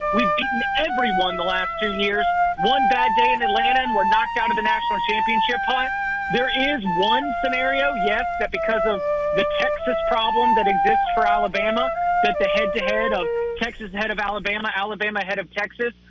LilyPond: \new Staff \with { instrumentName = "flute" } { \time 4/4 \tempo 4 = 141 d''4 g''4 fis''4 e''4~ | e''4 f''4 g''4 a''4 | g''4 a''4 ais''2 | a''4 g''2. |
a''4 f''2. | e''4 d''2 e''4 | a''4 g''4 f''4 e''4 | f''4 d''4 c''4 ais'4 | }